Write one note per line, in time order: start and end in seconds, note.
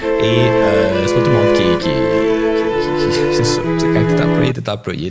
0.00 0.88 A3
0.00 0.90 E4
0.00 0.90 A4
0.00 0.92 C5
0.88 1.79 G#3
0.88 1.81 F4
0.88 1.81 B4
0.88 1.81 D5
1.81 2.71 A3
1.81 2.72 E4
1.81 3.63 A4
1.81 2.26 C5
2.29 4.52 B4
2.71 3.62 D3
2.71 3.63 F4
3.62 4.52 E3
3.62 4.07 E4
3.62 4.52 G#4
4.07 4.52 D4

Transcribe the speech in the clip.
Et euh, c'est pas tout le monde qui qui, qui, qui, c'est ça. quand t'es employé, t'es employé.